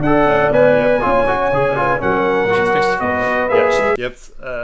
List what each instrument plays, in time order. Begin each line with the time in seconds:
0.00 tuba D4, trombone A4, horn D5, trumpet F#5
0.25 tuba C#4
0.51 tuba B3, trombone B4, trumpet G#5
1.00 tuba C#4, trombone F4, horn C#5
1.27 trombone F#4
1.52 tuba C#3, trombone G#4
1.75 trombone F4, horn B4
1.98 tuba F#3, trombone C#4, horn A#4, trumpet F#5
2.49 trombone F#4
2.98 tuba B3, horn B4, trumpet D#5
3.48 tuba A#3, trombone G#4, trumpet E5
3.78 tuba G#3